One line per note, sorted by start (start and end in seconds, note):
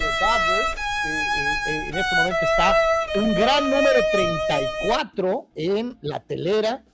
0.00 0.75 E5
0.76 1.92 G#5
1.92 2.30 F#5
2.30 3.07 E5
3.07 4.99 D#5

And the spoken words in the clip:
de Dodgers. Eh, eh, eh, en este momento está un gran número 34 en la telera.